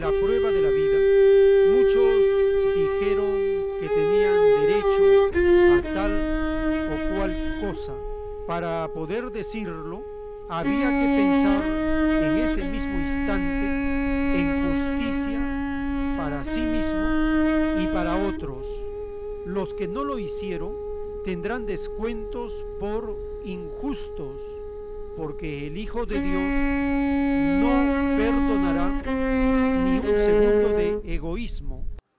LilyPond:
\new Staff \with { instrumentName = "viola" } { \time 4/4 \tempo 4 = 62 g'1 | gis'4 g'8 f'8 dis'2 | gis'2. cis'4 | dis'4 cis'2.~ |
cis'4 dis'2 gis'4~ | gis'1~ | gis'2. cis'4~ | cis'2 c'4 gis4 | }